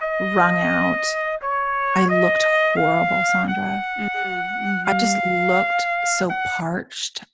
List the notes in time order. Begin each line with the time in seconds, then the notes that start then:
0.00 D#5
1.41 C#5
2.08 D#5
2.76 F5
3.47 F#5
4.85 F5
6.29 F#5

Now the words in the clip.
wrung out. I looked horrible Sondra. Mm-hmm, I just mm-hmm. looked so parched.